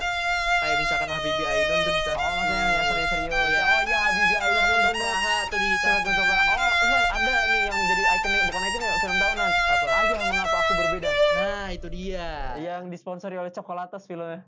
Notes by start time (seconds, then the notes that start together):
0.00 F5
1.07 D#5
2.18 F5
3.31 G5
3.86 G#5
4.40 F5
4.93 A#5
5.51 G#5
6.05 G5
6.57 F5
7.14 G5
7.71 A5
8.23 G5
8.52 A#5
8.80 A5
9.07 G5
9.36 F5
9.87 E5
10.20 F5
10.31 G5
10.44 E5
11.02 D5